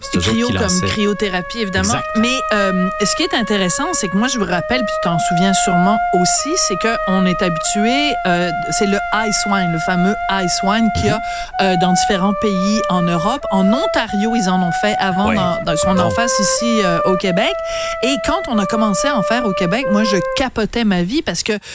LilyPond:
\new Staff \with { instrumentName = "flute" } { \time 4/4 \tempo 4 = 94 cis''2. dis''4~ | dis''4 cis''2 dis''4 | f''2 dis''2 | f''1~ |
f''2 fis''4 d''4~ | d''4 e''4 fis''2 | e''8 d''8 c''4 d''4 e''4~ | e''4 d''2 c''4 | }